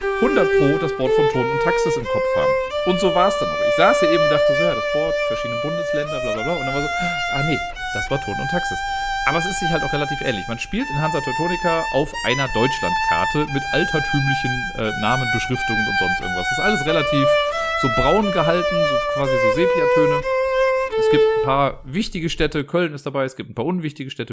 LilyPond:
\new Staff \with { instrumentName = "violin" } { \time 4/4 \tempo 4 = 89 g'4. a'8 ais'4 c''4 | d''1~ | d''4 dis''8 f''2 fis''8 | g''1 |
a''2 ais''16 b''16 a''4. | g''2 fis''4 g''4 | fis''4 d''4 e''4 d''4~ | d''8 c''8 b'4 c''4 a'4 | }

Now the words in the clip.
100 Pro das Board von Ton und Taxis im Kopf haben. Und so war es dann auch. Ich saß hier eben und dachte so, ja, das Board, die verschiedenen Bundesländer, bla bla bla. Und dann war so, ah nee, das war Ton und Taxis. Aber es ist sich halt auch relativ ähnlich. Man spielt in Hansa Teutonica auf einer Deutschlandkarte mit altertümlichen äh, Namen, Beschriftungen und sonst irgendwas. Das ist alles relativ so braun gehalten, so quasi so Sepiatöne. Es gibt ein paar wichtige Städte, Köln ist dabei, es gibt ein paar unwichtige Städte,